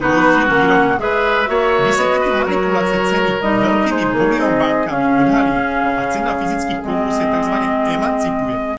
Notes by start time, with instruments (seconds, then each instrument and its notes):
0.00 bassoon B3, clarinet D#4, oboe F#4, flute B4
0.46 bassoon A#3, clarinet C#4, flute F#5
0.98 bassoon G#3, clarinet G#4, oboe B4, flute E5
1.46 bassoon A#3, clarinet F#4, oboe C#5
1.96 bassoon B3, flute D#5
2.20 oboe B4
2.45 bassoon F#3, oboe A#4, flute C#5
3.41 bassoon G3, clarinet D#4, flute D#5
3.88 bassoon G#3, oboe G#4, flute C5
4.12 bassoon A#3, flute C#5
4.38 bassoon C4, flute D#5
4.89 clarinet C#4, bassoon C#4, flute F5
5.83 bassoon C#3
6.83 bassoon G#3, clarinet C4, flute D#5